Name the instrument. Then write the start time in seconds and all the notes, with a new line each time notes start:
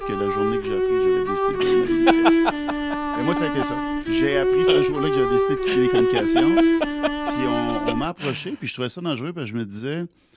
viola
0.00 G4
0.64 F#4
1.25 G4
1.54 F#4
1.87 E4
2.49 D4
4.05 E4
4.29 F#4
4.95 G4
5.57 F#4
6.20 E4
6.81 D4